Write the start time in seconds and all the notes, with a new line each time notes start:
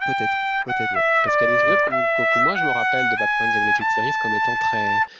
0.00 G5
0.67 F#5
0.95 E5
1.26 D5
1.91 E5
2.55 F#5
3.17 G#5
3.80 A5